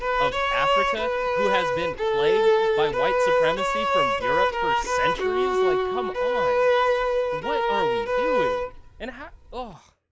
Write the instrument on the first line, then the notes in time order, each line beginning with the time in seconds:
violin
0.00 B4
0.32 C#5
0.97 B4
1.98 A4
2.92 B4
3.56 C#5
4.21 B4
4.52 A#4
4.85 B4
5.19 F#4
6.14 B4
7.41 A#4
8.06 B4